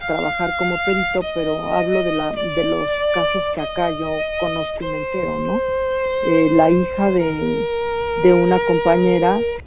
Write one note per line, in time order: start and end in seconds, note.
0.00 1.20 F5
1.20 2.36 D#5
2.36 3.56 D5
3.58 4.78 D#5
4.80 7.18 C5
7.18 9.58 A#4